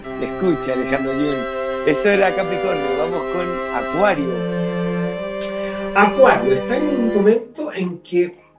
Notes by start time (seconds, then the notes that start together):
0.00 C3 C4 G4 E5
1.03 C4 G4 C5
2.08 B3 D5 F5
3.11 C4 C5 E5
4.14 F3 A4 D5
5.16 G3 G4
6.22 B4
6.74 F4